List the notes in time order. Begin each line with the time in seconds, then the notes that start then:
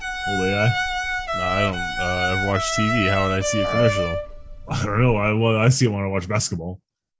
0.00 F#5
1.27 E5
1.73 F#5
2.54 E5
3.40 D5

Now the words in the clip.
Old AI. No, I don't uh, ever watch TV. How would I see a commercial? I don't know. I well, I see it when I watch basketball.